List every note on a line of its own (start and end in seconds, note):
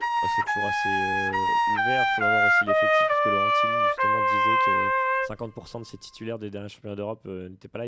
0.00 0.45 A#5
0.46 1.32 G#5
1.32 1.77 A#5
1.77 2.20 G5
2.20 2.65 F5
2.66 3.08 D#5
3.08 3.97 D5
3.98 5.31 C5